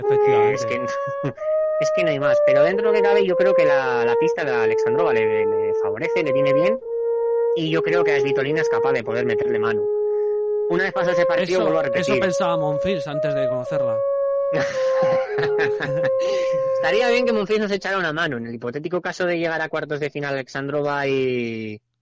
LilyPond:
\new Staff \with { instrumentName = "horn" } { \time 4/4 \tempo 4 = 110 gis'4 cis''4. dis''4. | d''4 ais'4 c''4 ais'4 | a'2. ais'8 c''8~ | c''8 ais'4. gis'4. ais'8~ |
ais'8 gis'2.~ gis'8 | c''4 cis''2. | dis''4 cis''2 c''4 | gis'4 c''2. | }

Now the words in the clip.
efectivamente. Eh, es que, es que no hay más. Pero dentro de lo que cabe, yo creo que la, la pista de Alexandrova le, le favorece, le viene bien. Y yo creo que a Svitolina es capaz de poder meterle mano. Una vez pasado ese partido, Eso, vuelvo a eso repetir. pensaba Monfils antes de conocerla. Estaría bien que Monfils nos echara una mano. En el hipotético caso de llegar a cuartos de final Alexandrova y,